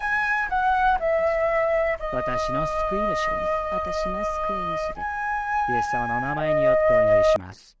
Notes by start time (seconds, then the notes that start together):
0.00 G#5
0.49 F#5
0.99 E5
1.99 D#5
4.95 G#5
6.38 D#5